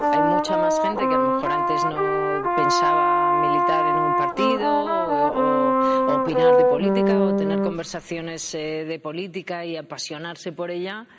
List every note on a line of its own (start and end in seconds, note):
0.00 0.46 D4
0.46 0.94 D#4
0.99 1.43 C4
1.43 1.92 F4
1.96 2.43 G4
2.43 4.35 F4
4.35 4.59 C4
4.61 4.85 D4
4.85 5.08 E4
5.08 5.32 D4
5.34 6.30 C4
6.31 6.78 B3
6.78 7.75 G3